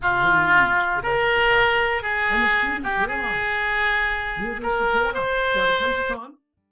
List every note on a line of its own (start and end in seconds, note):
0.01 1.03 F4
1.03 2.02 A#4
2.02 2.79 G#4
2.83 3.07 G4
3.07 4.61 G#4
4.62 5.14 A#4
5.14 6.16 C5